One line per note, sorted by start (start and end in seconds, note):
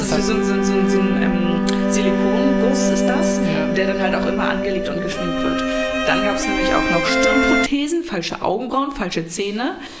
0.00 5.11 G3
0.00 5.16 B3
0.00 6.41 G4
0.00 1.79 G4
1.79 5.14 D5
5.14 7.05 C4
5.14 6.38 C4
5.14 6.41 D#5
6.38 7.02 D#4
6.38 7.66 C5
6.38 7.05 G5
7.05 7.66 A3
7.05 7.66 C4
7.05 7.66 F5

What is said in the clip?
das, ist wie so ein, so ein, so ein, so ein ähm, Silikonguss ist das, Ja. der dann halt auch immer angelegt und geschminkt wird. Dann gab es nämlich auch noch Stirnprothesen, falsche Augenbrauen, falsche Zähne